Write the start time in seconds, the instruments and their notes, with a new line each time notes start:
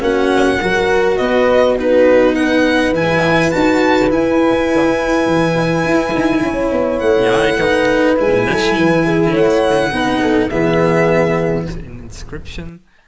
0.00 tuba A#3, cello C#4, horn F#4, violin F#5
0.61 tuba F#3, cello F#4, horn A#4
1.17 tuba B3, horn B4, violin D#5
1.77 cello D#4, horn F#4, violin B4
2.35 horn B4, violin F#5
2.92 tuba E3, cello E4, violin G#5
3.50 tuba D#4, cello F#4, violin A5
4.09 cello E4, tuba E4, violin G#5
5.26 tuba E3
5.84 tuba E4
6.14 tuba D#4
6.41 tuba C#4, horn C#5
6.72 tuba B3
6.99 tuba A3, violin F#5
7.58 cello D#4, horn B4
8.16 tuba G#3, cello E4, violin G#5
8.46 tuba F#3, horn A4
8.75 tuba E3, horn B4
9.05 horn G#4
9.30 tuba A3, horn C#5, violin F#5
9.91 tuba B3, cello D#4, horn B4
10.21 horn A4
10.49 tuba E3, cello B3, horn G#4, violin E5